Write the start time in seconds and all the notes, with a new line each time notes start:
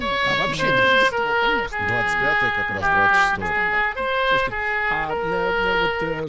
0.00 C#5
0.58 C5
1.11 A#4
1.71 G#4
2.80 G4
3.40 G#4
3.95 C5
4.50 G#4
5.08 A#4